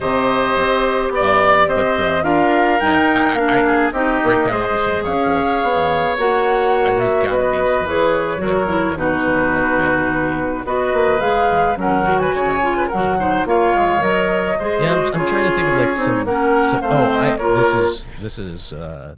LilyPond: <<
  \new Staff \with { instrumentName = "flute" } { \time 4/4 \tempo 4 = 107 dis''2 d''4 dis''4 | f''4 g''4 f''4 dis''4~ | dis''4 f''2 fis''4~ | fis''8 e''8 dis''4 cis''2 |
b'2. dis''4 | f''4 fis''8. gis''4~ gis''16 fis''4 | f''4 dis''2 cis''4~ | cis''4 fis''4 f''8 dis''8 cis''4 | }
  \new Staff \with { instrumentName = "oboe" } { \time 4/4 c''2 d''4 c''4 | ais'2~ ais'8 gis'8 g'4 | c''4 cis''2.~ | cis''4 b'2 ais'4 |
fis'2. b'4~ | b'4 ais'8. b'16 cis''8. b'16 ais'8 c''8 | cis''2 c''4 gis'4~ | gis'4 ais'4 c''4 ais'4 | }
  \new Staff \with { instrumentName = "clarinet" } { \time 4/4 g'1 | f'4 dis'4 d'4 dis'4 | gis'2. fis'4~ | fis'2 gis'4 fis'8 e'8 |
dis'2. fis'4 | gis'4 cis'8 fis'4 f'8 fis'8 dis'8 | f'4 ais'4 gis'8 fis'8 f'4~ | f'8 dis'8 cis'4 c'4 f'4 | }
  \new Staff \with { instrumentName = "bassoon" } { \time 4/4 c4 c'4 b4 c'4 | d'4 dis'4 ais4 c'8 ais8 | gis4 cis'4 b4 ais4~ | ais4 b4 e4 fis4 |
b,2. b8 ais8 | gis4 fis4 cis4 fis4 | ais8 gis8 fis4 gis4 cis4 | cis'8 c'8 ais4 a4 ais4 | }
>>